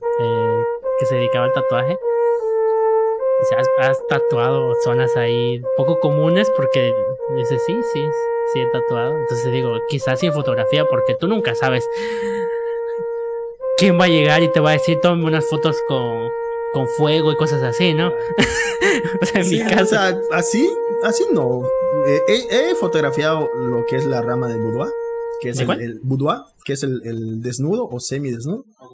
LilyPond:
\new Staff \with { instrumentName = "horn" } { \time 4/4 \tempo 4 = 75 ais'4 c''4. ais'8 a'4 | c''4 ais'2 c''4~ | c''4 ais'2.~ | ais'8 c''16 d''16 c''4 ais'2~ |
ais'4 c''2 ais'4~ | ais'1~ | ais'8 a'8 ais'2 c''4 | ais'1 | }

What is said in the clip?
eh, que se dedicaba al tatuaje. Dice, ¿has, has tatuado zonas ahí poco comunes? Porque dice, sí, sí, sí he tatuado. Entonces digo, quizás sin fotografía, porque tú nunca sabes quién va a llegar y te va a decir, tome unas fotos con, con fuego y cosas así, ¿no? o sea, en Sí, mi caso. O sea, así, así no. Eh, he, he fotografiado lo que es la rama del boudoir, que es ¿De el, el boudoir, que es el, el desnudo o semidesnudo.